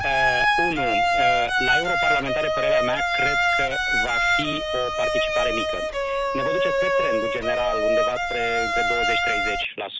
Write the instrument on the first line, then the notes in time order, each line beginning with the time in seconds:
violin
0.00 G#5
0.75 F5
1.47 F#5
1.84 F5
2.25 D#5
2.95 F5
3.70 F#5
4.07 F5
4.43 D#5
5.92 C#5
7.42 D#5
8.15 F5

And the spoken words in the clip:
Uh, unu, uh, la europarlamentare, părerea mea, cred că va fi o participare mică. Ne vă duce spre trendul general, undeva spre între 20-30%.